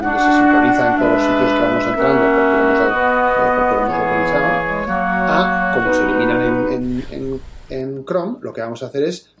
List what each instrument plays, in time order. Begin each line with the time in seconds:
0.00 bassoon D4, clarinet D4, oboe F#4, flute F#5
0.97 bassoon G#3, oboe B4, flute E5
1.94 bassoon A#3, clarinet C#4, oboe F#4
2.88 bassoon B3, clarinet B3, flute D#5
3.87 bassoon E3, oboe G#4, flute C#5
4.38 clarinet A#3
4.65 clarinet G#3
4.86 bassoon F#3, clarinet A#3, oboe F#4
5.82 bassoon B2, clarinet D#4, flute B4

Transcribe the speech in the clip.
donde se sincroniza en todos los sitios que vamos entrando porque lo hemos dado, eh, porque lo hemos autorizado, a como se eliminan en, en- en- en Chrome, lo que vamos a hacer es